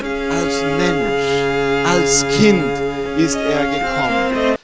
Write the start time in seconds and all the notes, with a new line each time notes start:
0.00 C#4 G#4 F5
1.06 C#3
3.05 C#4
3.32 D#5
3.56 F5
3.82 C4
4.05 A#3 C4 C5
4.33 A3 D#5